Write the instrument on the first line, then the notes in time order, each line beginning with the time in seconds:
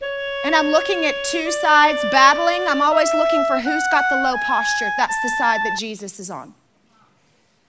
clarinet
0.01 C#5
1.44 D5
2.89 E5
3.64 F#5
4.31 G#5
5.07 A5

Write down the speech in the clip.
and I'm looking at two sides battling, I'm always looking for who's got the low posture. That's the side that Jesus is on.